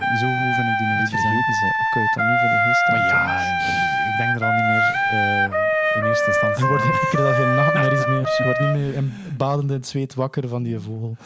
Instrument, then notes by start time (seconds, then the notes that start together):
trumpet
0.00 G5
1.11 A5
2.17 F5
3.27 G5
4.40 F5
4.93 G5
5.51 D#5
6.02 D5
6.61 C5
7.13 D5
8.23 D#5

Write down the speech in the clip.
Zo goed vind ik die Het redesign. vergeten ze. Hoe kun je het dan nu voor de geest Maar ja, ik denk er al niet meer eh, in eerste instantie Je wordt, krijg al geen nachtmerries meer. Je wordt niet meer in badend in het zweet wakker van die vogel.